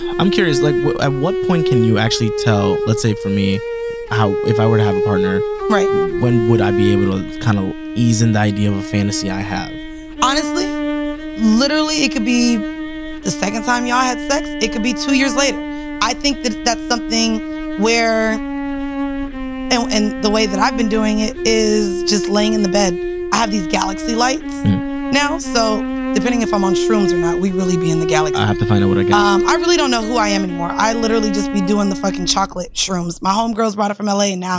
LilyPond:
\new Staff \with { instrumentName = "viola" } { \time 4/4 \tempo 4 = 59 f'4 fis'4 gis'4 ais'4 | gis'4. g'8 f'4 dis'4~ | dis'2 d'4 dis'4~ | dis'4 d'2. |
dis'2 cis'4 c'4~ | c'4 f'2 dis'4 | cis'4 c'4 f'4 fis'4 | f'4. dis'8 cis'2 | }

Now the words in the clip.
I'm curious. Like, wh- at what point can you actually tell? Let's say for me, how if I were to have a partner, Right. When would I be able to kind of ease in the idea of a fantasy I have? honestly, literally, it could be the second time y'all had sex. It could be two years later. I think that that's something where, and, and the way that I've been doing it is just laying in the bed. I have these galaxy lights mm. now. So depending if I'm on shrooms or not, we really be in the galaxy. I have to find out what I got. Um, I really don't know who I am anymore. I literally just be doing the fucking chocolate shrooms. My homegirls brought it from LA and now.